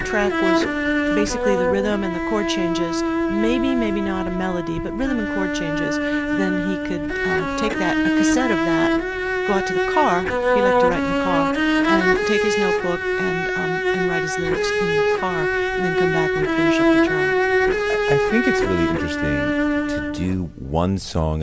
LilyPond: \new Staff \with { instrumentName = "cello" } { \time 4/4 \tempo 4 = 95 fis'8 e'8 d'4 b4 e'4~ | e'1 | d'2.~ d'16 fis'8 cis'16~ | cis'16 dis'4 e'4 fis'4.~ fis'16~ |
fis'16 b4 cis'4 dis'8 e'16 fis'16 gis'8.~ | gis'16 fis'2~ fis'8. gis'4 | fis'2 e'4 fis'4 | gis'4 fis'8 e'8 d'2 | }